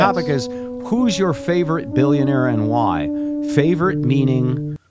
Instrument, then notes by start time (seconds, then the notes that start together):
tuba
0.00 B3
0.96 C#4
1.90 D4
3.81 D3